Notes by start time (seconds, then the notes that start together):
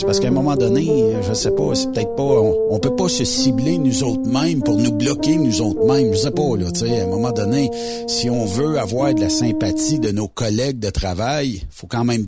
0.00 G3
0.28 F#3
0.55 G3
0.86 A3
1.12 B3
1.43 G3
1.68 C4
1.95 A#3
2.26 A3
2.80 B3
3.36 C4
4.60 D4
5.18 D#4
5.76 A3
6.32 F3
6.87 A#3
8.98 D#4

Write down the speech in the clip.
Parce qu'à un moment donné, euh, je sais pas, c'est peut-être pas, on, on peut pas se cibler nous autres mêmes pour nous bloquer nous autres mêmes. Je sais pas, là, tu sais, à un moment donné, si on veut avoir de la sympathie de nos collègues de travail, faut quand même